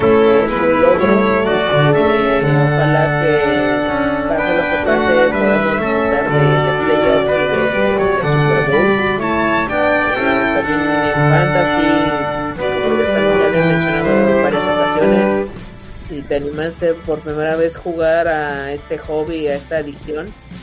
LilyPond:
<<
  \new Staff \with { instrumentName = "violin" } { \time 4/4 \tempo 4 = 124 a'4 b'4 cis''4 d''4 | e''4 fis''2.~ | fis''4 g''4 fis''4 e''4~ | e''4 d''2.~ |
d''4 fis''4 b''4 a''4 | g''2 fis''2~ | fis''2 d''2 | g''4 c''4 d''4 b'4 | }
  \new Staff \with { instrumentName = "trumpet" } { \time 4/4 e'2. fis'4 | a'1~ | a'4 b'4 fis'4 b'4 | a'2. b'4~ |
b'8 cis''8 d''2 cis''4 | d''4 a'2.~ | a'2 b'2~ | b'4. g'8 a'4 g'4 | }
  \new Staff \with { instrumentName = "horn" } { \time 4/4 cis'4 b4 a4. d'8~ | d'8 cis'8 d'2.~ | d'1 | cis'4 fis'2. |
g'4 a'4 g'8 fis'8 e'4 | d'4 e'4 d'2~ | d'2 fis'4 g'4 | e'2 d'2 | }
  \new Staff \with { instrumentName = "double bass" } { \time 4/4 a4 gis4 g4 fis8 d8 | a4 d2 d'4 | cis'4 b4 a4 g4 | a4 d4 d'8 cis'8 b8 a8 |
g8 fis8 d4 g4 a4 | b4 cis'4 d'4 d4 | d'2 b8 a8 g8 fis8 | e4 g4 fis4 g4 | }
>>